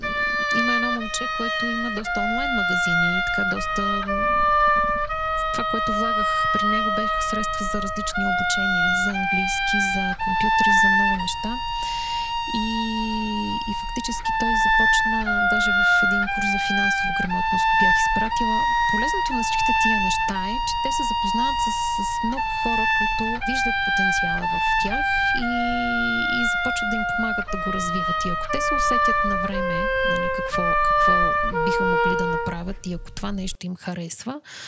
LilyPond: \new Staff \with { instrumentName = "oboe" } { \time 4/4 \tempo 4 = 59 d''4 dis''4 f''4. dis''8 | d''4 dis''2. | f''4 g''4 a''4 ais''4~ | ais''2 a''4 f''4 |
g''4 a''4 ais''4 a''4 | ais''2 a''4 g''4 | a''8 g''8 f''2 dis''4 | d''4 c''4 d''4 ais'4 | }